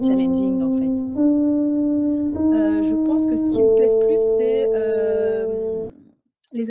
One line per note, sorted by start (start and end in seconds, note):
0.00 1.15 C4
1.15 2.33 D4
2.35 3.52 D#4
3.53 5.89 A3